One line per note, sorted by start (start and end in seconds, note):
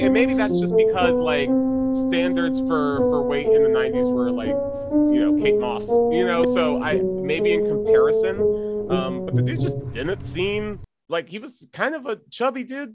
0.00 0.49 C4
0.49 0.70 F3
0.70 0.95 A3
1.00 1.46 B3
1.46 2.94 C4
2.96 3.44 B3
3.44 3.92 A3
3.92 4.42 B3
4.45 4.90 C#4
4.90 5.39 D4
5.40 5.88 G#3
5.88 6.36 A#3
6.36 6.85 B3
6.90 7.37 F#3
7.37 7.85 G#3
7.85 8.34 A3
8.37 8.86 G#3
8.89 9.32 F#3
9.32 9.56 B2
9.57 9.82 C#3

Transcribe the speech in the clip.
And maybe that's just because like standards for for weight in the 90s were like, you know, Kate Moss, you know, so I maybe in comparison. Um, but the dude just didn't seem like he was kind of a chubby dude,